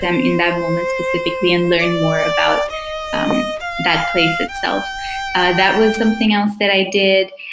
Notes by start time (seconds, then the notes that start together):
0.00 C5
1.79 D5
2.69 D#5
3.60 F5
4.48 G5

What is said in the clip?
them in that moment specifically and learn more about um, that place itself. Uh, that was something else that I did.